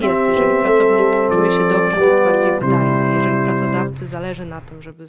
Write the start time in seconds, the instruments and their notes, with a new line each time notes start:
0.00 tuba C4, trombone C4, horn G4, trumpet E5
0.35 tuba B3
0.65 tuba A3, horn A4
0.96 tuba G3
1.30 tuba F3, trumpet D5
1.92 tuba G3, trombone B3, horn G4
2.28 horn F4
2.60 tuba C3, trombone G3, horn E4, trumpet C5